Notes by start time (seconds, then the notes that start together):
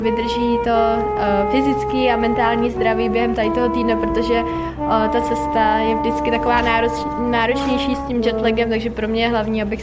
0.00 A#4
0.70 G#4
2.69 F#4
3.37 E4
4.73 D4
7.44 C#4
8.12 A3